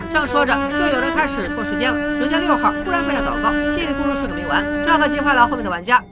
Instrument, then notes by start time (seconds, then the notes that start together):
cello
0.01 E4
0.26 B3
0.48 C#4
0.71 D4
0.94 E4
1.20 C#4
1.45 D4
2.85 C#4
3.32 D4
3.83 C#4
4.29 D4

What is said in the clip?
正说着，就有人开始拖时间了。只见六号突然跪下祷告，叽里咕噜睡个没完，这可急坏了后面的玩家。